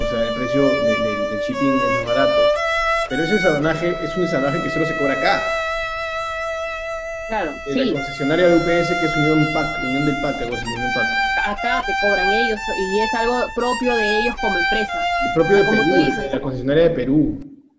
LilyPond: \new Staff \with { instrumentName = "violin" } { \time 4/4 \tempo 4 = 117 d''2. cis''4 | d''4 e''4 fis''4 e''4~ | e''1~ | e''2.~ e''8 f''8~ |
f''1~ | f''8 g''16 ais''16 g''4. f''8 g''4~ | g''8 a''2 ais''8 gis''4 | g''4 f''4 g''2 | }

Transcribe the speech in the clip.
O sea, el precio del shipping es más barato. Pero ese sabonaje es un sabonaje que solo se cobra acá. Claro, de La concesionaria de UPS, que es Unión PAC, Unión del PAC, algo así, Unión PAC. Acá te cobran ellos y es algo propio de ellos como empresa. propio de Perú, la concesionaria de Perú.